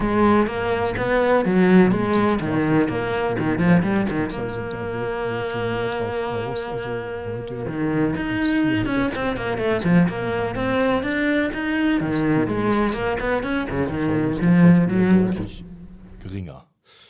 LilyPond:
\new Staff \with { instrumentName = "cello" } { \time 4/4 \tempo 4 = 125 gis4 ais4 b4 fis4 | gis4 dis4 ais4 dis8 f8 | g8 dis8 ais2.~ | ais1 |
dis4 dis'4. cis'8 c'8 ais8 | a8 f8 ais4 c'4 d'4 | dis'4 dis4 gis4 ais8 b8 | cis'8 cis8 dis4 f4 fis4 | }